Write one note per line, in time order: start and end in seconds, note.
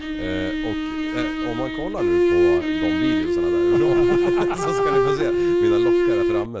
0.00 1.94 D#4
1.99 2.60 F4
2.60 3.24 D#4
3.24 4.53 F4
4.57 5.16 G4
5.16 6.45 F4